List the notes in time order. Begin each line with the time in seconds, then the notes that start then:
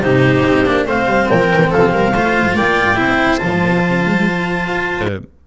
0.00 C3 D#4 G4 C5
0.45 C4
0.66 A#3 D4
0.86 A3 C4 C5 F5
1.05 G3
1.28 F3 A#4 G5
1.51 E3
1.70 F3 A4 F5
1.92 G3 A#4
2.13 A3 F4 C5
2.54 A#3 D5 G5
2.95 C4 E4 C5
3.37 F3 F4 A5
4.66 F4